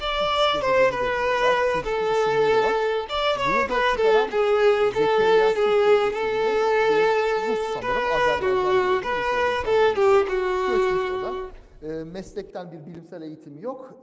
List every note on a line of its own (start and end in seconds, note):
0.00 0.61 D5
0.61 0.91 C5
0.91 1.83 B4
1.84 3.06 A4
3.09 3.37 D5
3.37 3.68 C#5
3.70 3.97 B4
3.97 4.27 A4
4.31 4.92 G#4
4.94 5.55 A4
5.55 6.12 G#4
6.12 7.81 A4
7.81 8.41 B4
8.41 9.02 F#4
9.03 9.64 B4
9.65 9.95 A4
9.95 10.26 G4
10.28 11.50 F#4